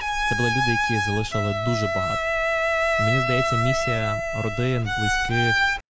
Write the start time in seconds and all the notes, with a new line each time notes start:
0.00 G#5
1.30 E5
4.84 F#5
5.30 G5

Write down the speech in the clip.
Це були люди, які залишили дуже багато. Мені здається, місія родин, близьких,